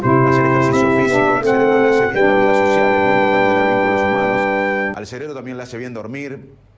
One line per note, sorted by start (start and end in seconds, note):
0.00 0.72 C3
0.00 1.08 E4
0.00 1.41 G4
0.00 0.72 C5
0.72 1.07 C4
0.72 1.42 E5
1.07 1.40 B3
1.07 1.41 D4
1.40 2.11 A3
1.40 2.12 C4
1.40 2.13 A4
1.40 2.14 F#5
2.13 4.94 G3
2.13 4.94 D4
2.13 4.94 B4
2.13 4.94 G5